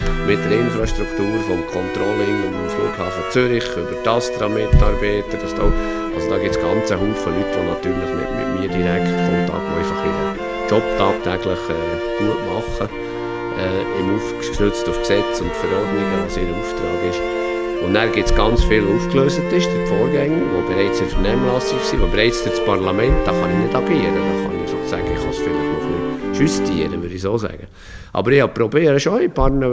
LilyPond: <<
  \new Staff \with { instrumentName = "violin" } { \time 4/4 \tempo 4 = 71 e''4 gis''4 fis''4 e''4 | dis''2~ dis''16 e''4 c''8.~ | c''16 d''4 e''4 f''4 e''8.~ | e''16 f''4 d''2 ais'8.~ |
ais'4~ ais'16 d''4 e''4 f''8.~ | f''4 d''4 c''2 | ais'4 dis''4 d''4 c''4 | ais'4 a'2 g'4 | }
  \new Staff \with { instrumentName = "violin" } { \time 4/4 g'4 b'2~ b'8 cis''8 | b'2.~ b'16 a'8.~ | a'16 g'2 a'4 ais'8.~ | ais'16 c''4 ais'2 f'8.~ |
f'4~ f'16 ais'2 c''8.~ | c''4. ais'4. a'4 | f'4 ais'4. a'8 g'4~ | g'2 fis'4 d'4 | }
  \new Staff \with { instrumentName = "viola" } { \time 4/4 b4 e'4 fis'4 gis'8 fis'8~ | fis'2~ fis'16 e'4.~ e'16~ | e'16 d'4 c'2 g'8.~ | g'16 f'2. d'8.~ |
d'4~ d'16 f'4 g'4 f'8.~ | f'2.~ f'8 dis'8 | d'4 g'4 f'4 dis'4 | d'4 dis'4 d'8 c'8 b4 | }
  \new Staff \with { instrumentName = "cello" } { \time 4/4 e4 e'4 dis'4 gis8 ais8 | b2~ b16 gis4 a8.~ | a16 b4 c'4 f4 g8.~ | g16 a4 ais2 ais,8.~ |
ais,4~ ais,16 ais4 a8 g8 a8.~ | a4 ais4 f2 | ais,4 g8 a8 ais4 dis8 f8 | g4 c4 d4 g,4 | }
>>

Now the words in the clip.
mit der Infrastruktur vom Controlling am Flughafen Zürich über die Astra-Mitarbeiter, da, also da gibt es ganz Haufen Leute, die natürlich nicht mit mir direkt Kontakt, die einfach ihren Job tagtäglich äh, gut machen, äh, im aufgestützt auf Gesetze und Verordnungen, was ihr Auftrag ist. Und dann gibt es ganz viel, was aufgelöst ist, der Vorgänger, der bereits in Vernehmlassung war, der bereits das Parlament, da kann ich nicht agieren, da kann ich einfach sagen, ich kann es vielleicht noch ein bisschen justieren, würde ich so sagen. Aber ich habe probiert, schon in ein paar